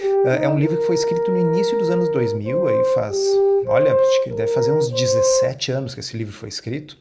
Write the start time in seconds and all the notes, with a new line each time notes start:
0.00 G4
0.30 D#4
0.59 A#4
2.44 C5
3.08 G4
3.65 C5
4.29 A#4
4.91 C5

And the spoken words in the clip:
Uh, é um livro que foi escrito no início dos anos 2000, aí faz olha, acho que deve fazer uns 17 anos que esse livro foi escrito,